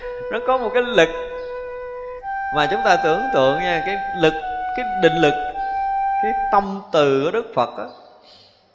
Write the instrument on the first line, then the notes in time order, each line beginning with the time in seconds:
flute
0.00 B4
2.20 G5
4.40 F#5
5.52 G5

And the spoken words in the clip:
Nó có một cái lực mà chúng ta tưởng tượng nha cái lực cái định lực cái tâm từ của đức phật á